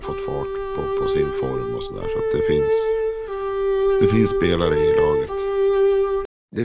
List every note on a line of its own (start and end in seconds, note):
0.02 2.00 G4
2.00 3.27 A4
3.27 4.59 G4
4.60 5.26 A4
5.28 6.25 G4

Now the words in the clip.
fått fart på, på sin form och sådär. Så att det finns, det finns spelare i laget. Det